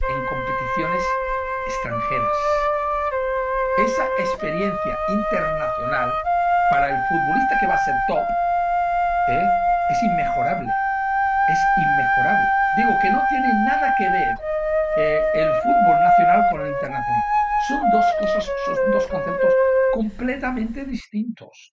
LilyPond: \new Staff \with { instrumentName = "flute" } { \time 4/4 \tempo 4 = 96 c''2. d''4~ | d''4 c''2 dis''4~ | dis''2 f''4 g''4~ | g''4 f''2.~ |
f''4 g''2.~ | g''2. dis''4~ | dis''4 f''4. cis''8 gis''4~ | gis''8 f''8 dis''8 cis''8 c''8 cis''8 c''4 | }